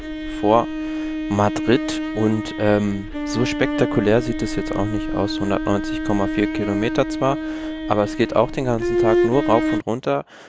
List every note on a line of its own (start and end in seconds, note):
0.00 3.10 D#4
3.13 4.11 D4
4.11 8.77 D#4
8.79 9.31 F4
9.31 9.80 D#4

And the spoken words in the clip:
vor Madrid und ähm, so spektakulär sieht es jetzt auch nicht aus. 190,4 Kilometer zwar, aber es geht auch den ganzen Tag nur rauf und runter.